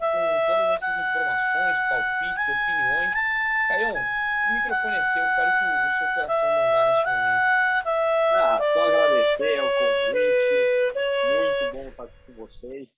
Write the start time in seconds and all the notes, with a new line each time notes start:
0.00 E5
0.81 F#5
2.36 G#5
3.13 A5
3.93 G#5
4.70 F#5
6.27 E5
7.05 F#5
7.84 E5
8.59 D5
9.39 C#5
10.13 B4
10.94 C#5